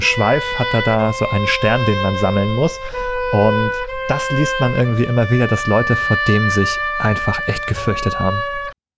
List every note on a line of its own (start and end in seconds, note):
0.01 0.98 B4
0.98 2.91 C5
2.93 3.87 B4
3.87 4.83 C5
4.83 7.73 D5
7.74 8.71 C#5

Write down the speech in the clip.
Schweif hat er da so einen Stern, den man sammeln muss und das liest man irgendwie immer wieder, dass Leute vor dem sich einfach echt gefürchtet haben.